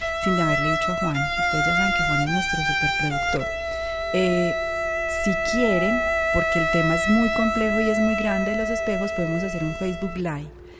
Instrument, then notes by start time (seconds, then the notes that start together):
violin
0.01 E5
1.13 F5
2.26 G5
3.10 F5
3.39 E5